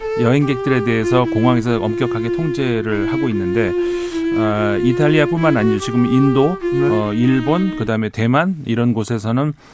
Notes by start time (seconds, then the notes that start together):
0.00 A4
0.41 G4
1.01 F4
1.23 E4
1.67 F4
2.89 E4
3.31 F4
4.11 E4
4.57 F4
5.36 E4
5.57 F#4
5.78 G4
6.61 F4
7.04 D#4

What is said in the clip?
여행객들에 대해서 공항에서 엄격하게 통제를 하고 있는데 어, 이탈리아뿐만 아니죠. 지금 인도, 네. 어, 일본, 그다음에 대만 이런 곳에서는